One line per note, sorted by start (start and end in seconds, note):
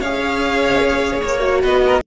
0.00 1.20 C#4
0.00 1.40 G#4
0.00 1.60 C#5
0.00 1.20 F5
1.21 1.63 A#3
1.21 1.61 C#5
1.40 2.00 F#4
1.61 2.01 B3
1.61 1.81 B4
1.61 2.01 D#5
1.86 2.01 A#4